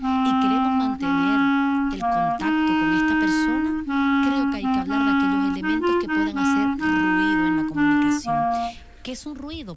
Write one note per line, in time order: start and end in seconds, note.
0.00 0.97 C4
0.99 1.96 C#4
1.98 2.39 A#3
2.39 3.84 D#4
3.85 4.57 C#4
4.59 4.84 C4
4.86 5.58 C#4
5.60 5.80 D#4
5.80 6.04 F4
6.04 6.29 D#4
6.31 6.77 C#4
6.77 7.72 D#4
7.72 8.20 D4
8.23 8.72 A#3